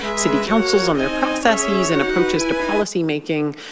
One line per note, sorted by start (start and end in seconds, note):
0.00 0.47 G#3
0.00 0.46 G#4
0.00 0.47 B4
0.00 0.48 E5
0.46 0.95 A#3
0.46 0.93 F#4
0.46 0.94 C#5
0.46 0.95 F#5
0.95 1.42 C4
0.95 1.44 D#4
0.95 1.41 D#5
0.95 1.44 G#5
1.41 1.88 C#4
1.41 1.90 G#4
1.41 2.12 C#5
1.41 1.90 E5
1.88 2.35 D#4
1.88 2.37 F#4
1.88 2.37 F#5
2.12 2.83 B4
2.37 2.58 E4
2.37 2.83 E4
2.37 2.83 G#5
2.58 2.81 D#4